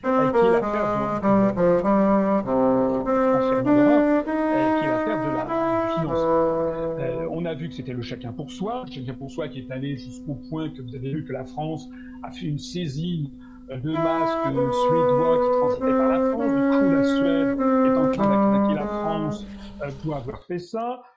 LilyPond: \new Staff \with { instrumentName = "bassoon" } { \time 4/4 \tempo 4 = 99 c'8 ais8 gis4 g8 f8 g4 | c4 c'4 d'4 dis'4~ | dis'4 e'4 e2 | b1~ |
b1~ | b2. e'4 | b2 c'4 cis'4~ | cis'4 c'4 g4 gis4 | }